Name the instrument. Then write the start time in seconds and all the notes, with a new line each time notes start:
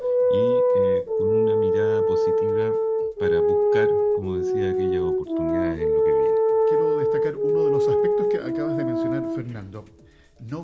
horn
0.00 B4
1.06 A4
3.16 G#4
4.22 F#4
5.25 E4
5.77 A4
7.35 G#4
8.41 E4